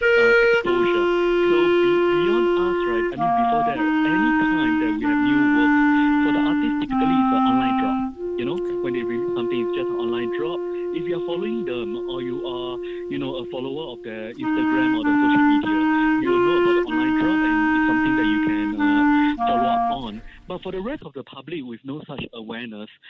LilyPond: \new Staff \with { instrumentName = "clarinet" } { \time 4/4 \tempo 4 = 96 ais'4 f'2.~ | f'4 ais4 dis'2 | d'2. c'4~ | c'4 f'2.~ |
f'1~ | f'2. dis'4 | d'4 dis'4 f'4 dis'4~ | dis'2 d'4 ais4 | }